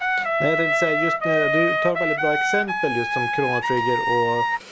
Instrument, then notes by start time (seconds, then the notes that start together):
trumpet
0.00 F#5
0.24 E5
1.20 D#5
1.94 E5
2.17 F#5
2.67 G#5
3.62 A#5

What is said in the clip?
Nej, jag tänkte säga just när du tar väldigt bra exempel just som Chrono Trigger och